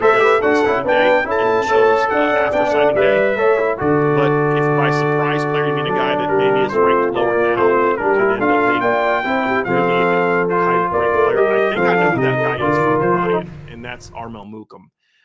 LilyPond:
<<
  \new Staff \with { instrumentName = "trumpet" } { \time 4/4 \tempo 4 = 143 e''4 fis''4 g''4 a''4~ | a''4 fis''4 g''8 fis''8 e''4~ | e''4 d''2.~ | d''2. ais'4 |
c''4 d''4 c''4 ais'4 | f''4 g''2 f''4~ | f''4 c''4 d''4 dis''4 | f''4 dis''4 d''4 c''4 | }
  \new Staff \with { instrumentName = "horn" } { \time 4/4 c''8 b'8 a'4 b'4 a'4 | cis''4 d''2. | cis''4 a'2.~ | a'2. g'4 |
f'2. g'4 | a'4 d''4 c''8 g'8 a'4~ | a'2 ais'2 | a'4 g'8 a'8 ais'4. a'8 | }
  \new Staff \with { instrumentName = "trombone" } { \time 4/4 a'8 g'8 fis'8 e'8 d'4 e'4 | a'2 d'4 b'4 | a'8 e'8 fis'2.~ | fis'2 d'2 |
c'4 ais4 c'4 d'8 e'8 | f'2 e'4 c'4~ | c'4 f'2 g'4 | c'8 d'8 dis'4 f'4.~ f'16 dis'16 | }
  \new Staff \with { instrumentName = "tuba" } { \time 4/4 a4 d'8 cis'8 b4 cis'4 | a4 d'8 cis'8 b8 a8 g4 | a4 d2.~ | d2 fis4 g4 |
a4 ais4 a4 g4 | d'4 ais4 c'4 f4~ | f2 ais8 a8 g4 | f4 c4 d8 dis8 f4 | }
>>